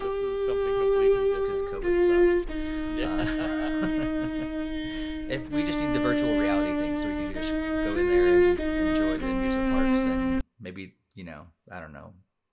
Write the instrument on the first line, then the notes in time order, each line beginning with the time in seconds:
viola
0.00 G4
1.82 F4
2.48 D#4
5.50 D4
7.34 D#4
7.95 F4
8.58 D#4
9.20 C4